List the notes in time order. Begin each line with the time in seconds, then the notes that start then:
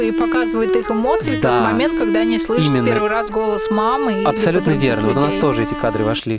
0.00 E4
0.61 F#4
0.82 G#4
1.05 A4
1.24 D#4
1.43 F#4
1.65 E4
2.47 G#4
3.30 A4
4.57 D4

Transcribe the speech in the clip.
да. и показывают их эмоции да. в тот момент, когда они слышат Именно. первый раз голос мамы. Абсолютно верно. Людей. Вот у нас тоже эти кадры вошли